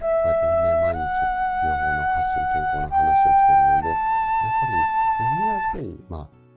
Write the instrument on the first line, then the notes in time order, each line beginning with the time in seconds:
flute
0.00 E5
0.93 F#5
2.89 G5
3.81 A5